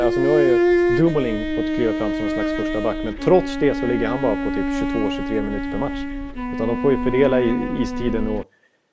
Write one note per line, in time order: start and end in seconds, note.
0.00 1.04 F4
1.05 3.15 D#4
3.18 6.33 C#4
6.34 8.43 B3